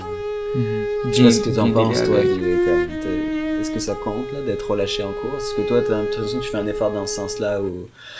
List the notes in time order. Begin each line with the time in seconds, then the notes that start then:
0.00 G#4
1.89 F#4
2.40 F4
2.88 D#4
3.88 G#4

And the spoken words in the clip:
Ouais. Mhm. Je sais pas ce que t'en bien penses, toi, du, comme, est-ce que ça compte, là, d'être relâché en cours? Est-ce que toi, t'as l'impression que tu fais un effort dans ce sens-là ou...